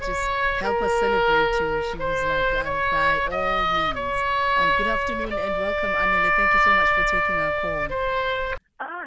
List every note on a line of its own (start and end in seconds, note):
0.00 0.64 C#5
0.64 1.95 A#4
1.99 2.64 C5
2.64 3.30 C#5
3.31 3.94 D#5
3.94 5.26 C#5
5.30 7.89 D5
7.89 8.55 C5